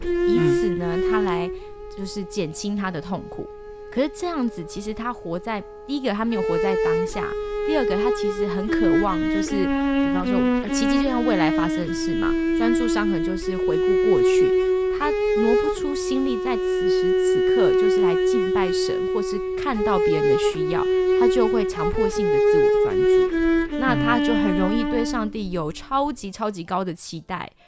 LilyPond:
\new Staff \with { instrumentName = "viola" } { \time 4/4 \tempo 4 = 76 f'4 fis'4 gis'2~ | gis'1 | a'4 gis'2 e'8 dis'8 | cis'4 b8 cis'8 dis'4 e'4~ |
e'4 fis'2 gis'4 | fis'1~ | fis'4 gis'4 fis'4. gis'16 a'16 | gis'4 fis'8 e'8 d'2 | }